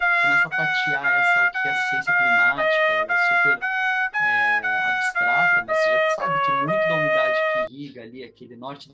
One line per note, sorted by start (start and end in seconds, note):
0.00 0.50 F5
0.50 1.02 F#5
1.02 1.53 F5
1.53 2.04 F#5
2.05 2.56 F5
2.56 3.08 D#5
3.08 3.59 F5
3.60 4.12 F#5
4.13 4.62 G#5
4.62 5.13 F#5
5.14 5.65 F5
5.68 6.19 D#5
6.20 6.67 C#5
6.67 7.67 D#5